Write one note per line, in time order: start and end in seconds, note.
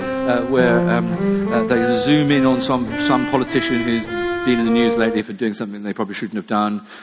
0.00 0.57 C4
0.57 1.15 F3
1.16 1.45 G3
1.45 1.71 A3
1.71 2.29 B3
2.29 2.87 C4
2.90 3.47 D4
3.47 4.05 E4
4.07 4.64 F4
4.64 5.21 A#3